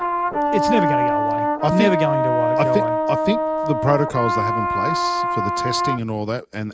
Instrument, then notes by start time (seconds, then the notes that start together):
trombone
0.00 F4
0.33 D4
1.59 D#4
4.13 F4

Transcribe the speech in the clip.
it's never going to go away. I think- never going to uh, I go think, away. I think the protocols they have in place for the testing and all that, and,